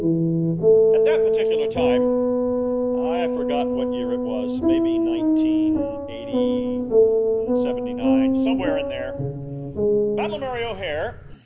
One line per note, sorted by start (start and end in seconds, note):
0.00 0.57 E3
0.60 1.75 A3
1.75 4.61 B3
4.62 5.17 E4
5.17 5.74 D#4
5.75 6.32 C#4
6.32 6.89 B3
6.90 7.47 A3
7.47 8.02 B3
8.02 8.59 C4
8.63 9.18 C#4
9.18 9.75 C#3
9.75 10.32 G#3